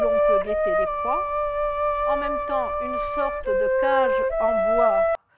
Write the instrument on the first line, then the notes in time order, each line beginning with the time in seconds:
flute
0.00 D5
0.45 D#5
0.85 D5
3.44 C5
4.29 E5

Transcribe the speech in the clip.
l'on peut guetter des proies, en même temps une sorte de cage en bois